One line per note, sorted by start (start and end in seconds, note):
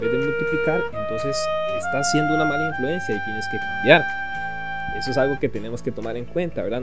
0.00 0.90 A#4
0.92 1.82 D#5
1.82 2.70 F5
2.70 5.39 G5